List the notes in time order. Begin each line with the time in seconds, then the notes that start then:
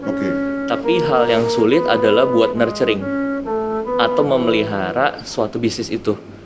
0.00 C#4
0.83 A#3
1.69 B3
2.54 G#3
2.99 C#4
3.44 A3
3.84 B3
4.25 E3